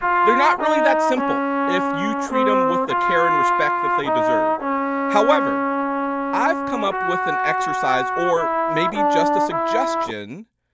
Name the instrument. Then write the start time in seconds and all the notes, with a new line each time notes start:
trombone
0.01 F4
0.59 D#4
1.16 C#4
2.30 C4
2.88 F4
4.05 D#4
4.60 C#4
6.91 F#4
8.35 E4
8.94 D4
9.50 E4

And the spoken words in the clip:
they're not really that simple if you treat them with the care and respect that they deserve. However, I've come up with an exercise or maybe just a suggestion